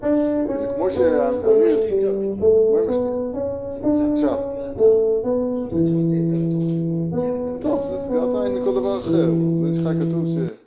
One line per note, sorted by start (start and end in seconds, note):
0.02 0.47 D4
0.47 0.95 C#4
0.95 1.42 B3
1.42 1.89 A3
1.89 2.37 G3
2.40 2.87 A3
2.87 3.33 B3
3.33 3.81 C#4
3.83 4.27 D4
4.27 4.75 C#4
4.77 5.23 A3
5.23 5.71 B3
5.71 7.12 E3
7.12 7.59 B3
7.64 8.08 C#4
8.08 9.04 B3
9.05 10.48 E3